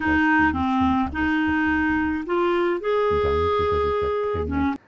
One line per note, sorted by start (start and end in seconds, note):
0.00 0.53 D#4
0.53 1.09 C4
1.12 2.24 D#4
2.26 2.80 F4
2.80 4.47 G#4
4.47 4.75 C#4